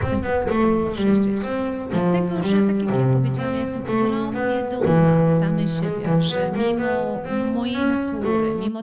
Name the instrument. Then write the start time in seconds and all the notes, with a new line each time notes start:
double bass
0.02 C4
0.23 B3
0.49 A3
0.96 G3
1.42 C4
1.92 F3
2.41 G3
2.89 C3
3.37 C4
3.87 A3
4.34 B3
4.85 E3
5.82 G#3
6.05 E3
6.29 B3
6.55 A#3
6.77 B3
7.24 C4
7.73 C#4
8.24 A3